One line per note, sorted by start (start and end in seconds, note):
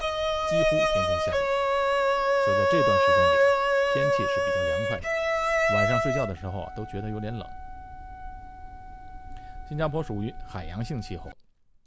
0.00 1.32 D#5
1.32 4.98 C#5
5.03 6.32 E5
6.32 11.32 F#5